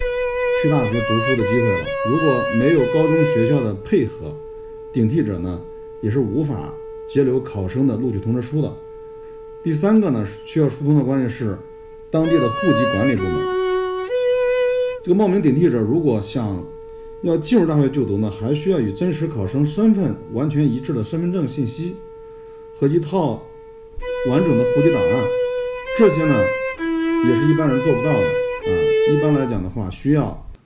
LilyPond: \new Staff \with { instrumentName = "violin" } { \time 4/4 \tempo 4 = 65 b'4 cis''8 b'8 cis''4 b'4 | a'1~ | a'1~ | a'4~ a'16 cis''4 fis'4 b'8.~ |
b'16 a'2.~ a'8.~ | a'1~ | a'2 b'2 | c''4 e'4 b'4 a'4 | }